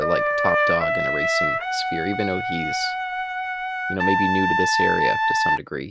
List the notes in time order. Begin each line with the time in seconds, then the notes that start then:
0.00 D5
0.80 E5
1.60 F#5
3.99 A5